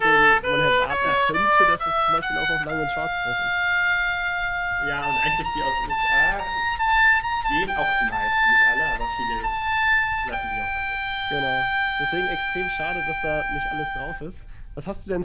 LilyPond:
\new Staff \with { instrumentName = "oboe" } { \time 4/4 \tempo 4 = 135 a'4 b'4 cis''4 d''4 | e''4 fis''4 f''2~ | f''2.~ f''16 a''8.~ | a''16 ais''4 a''4 ais''4 a''8.~ |
a''16 ais''8 a''8 g''4 a''4.~ a''16~ | a''16 ais''4 a''2 g''8.~ | g''1~ | g''1 | }